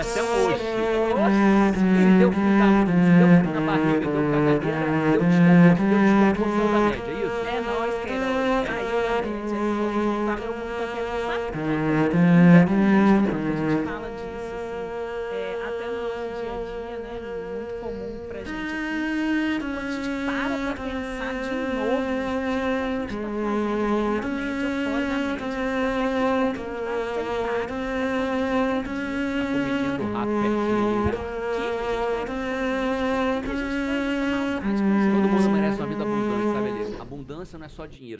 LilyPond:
\new Staff \with { instrumentName = "cello" } { \time 4/4 \tempo 4 = 52 ais8 a8 g8 fis8 g8 f8 dis8 d8 | dis8 f8 g8 gis8 ais4 c'8 ais8 | gis4 ais4 dis8 f8 g8 dis8 | ais1 |
dis'4 cis'4 c'2 | gis4 cis'4 c'4 ais4 | c'4 cis'4 gis4 ais4 | c'4 cis'4 g4 gis4 | }